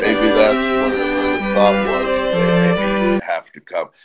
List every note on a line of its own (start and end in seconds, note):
0.00 0.45 B3
0.00 0.47 D4
0.00 1.39 G4
0.00 0.47 D5
0.45 0.91 C4
0.45 0.93 C4
0.45 0.91 E5
0.91 1.38 B3
0.91 1.40 D4
0.91 1.60 G5
1.38 1.85 G3
1.38 2.32 G4
1.38 1.87 B4
1.64 1.85 F5
1.85 2.32 C4
1.85 2.75 C5
1.85 2.05 E5
2.05 3.20 D5
2.32 2.76 F3
2.32 2.78 A4
2.75 3.20 G3
2.75 3.00 G4
2.75 3.20 B4
3.00 3.20 F4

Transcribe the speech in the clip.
maybe that's where where the thought was that they maybe have to come